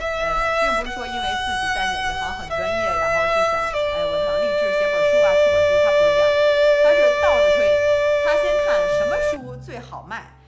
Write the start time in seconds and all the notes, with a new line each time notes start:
0.00 E5
0.85 F#5
2.49 E5
3.73 D5